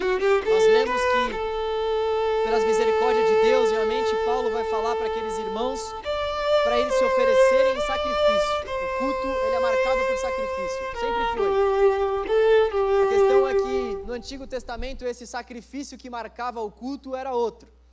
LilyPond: \new Staff \with { instrumentName = "violin" } { \time 4/4 \tempo 4 = 137 fis'8 g'8 a'4 b'4 a'4~ | a'1~ | a'1~ | a'4.~ a'16 d''2 c''16~ |
c''4.~ c''16 d''2 c''16~ | c''1~ | c''4 ais'4 g'2 | a'4 g'2. | }